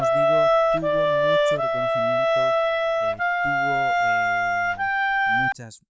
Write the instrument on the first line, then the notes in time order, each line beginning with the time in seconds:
clarinet
0.00 E5
0.81 D5
1.57 E5
3.18 F5
4.77 G5